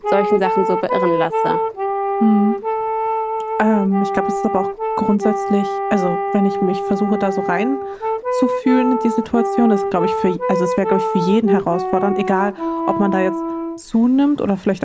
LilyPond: \new Staff \with { instrumentName = "saxophone" } { \time 4/4 \tempo 4 = 139 gis'4 a'4 b'4 a'4 | g'2 a'2~ | a'4 g'2 a'4 | g'1~ |
g'2~ g'8 a'8 b'4 | a'4. g'4. a'4 | b'4 a'4. g'8 fis'4~ | fis'4 e'2. | }